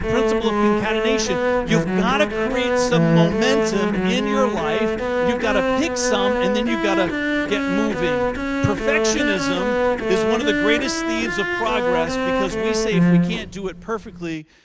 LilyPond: \new Staff \with { instrumentName = "cello" } { \time 4/4 \tempo 4 = 144 a4 gis4 a4 b4 | e8 fis8 gis8 a8 b4 e4 | a4 gis8 fis8 gis4 a4 | b4 c'4 b2 |
e'4 d'4 cis'4 b4 | cis'4 a4 d'8 cis'8 b4 | a4 d'4 e'4 f'4 | b4 c'4 a4 f4 | }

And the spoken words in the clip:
principle of concatenation. You've got to create some momentum in your life. You've got to pick some and then you've got to get moving. Perfectionism is one of the greatest thieves of progress because we say if we can't do it perfectly,